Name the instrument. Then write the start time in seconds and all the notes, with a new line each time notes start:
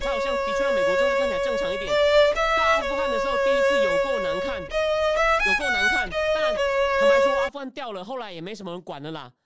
violin
0.00 C#5
1.86 D5
2.35 E5
2.81 C#5
4.70 D#5
5.16 E5
5.39 G#5
5.60 F#5
6.11 D#5
6.56 C#5